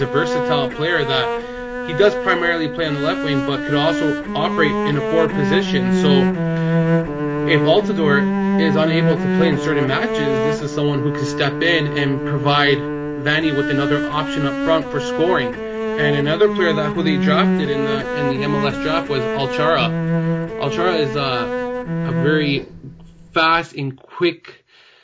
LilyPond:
\new Staff \with { instrumentName = "cello" } { \time 4/4 \tempo 4 = 85 b4 ais4 b2 | cis'4 d'4 gis4 a8 g8 | fis4 e4 d4 g4~ | g8 e8 fis8 d8 a4 d4~ |
d2. d'4 | cis'4 b4 a4 gis4 | fis4 a8 b8 gis8 cis'8 a8 b8 | e4 a4 b4 e4 | }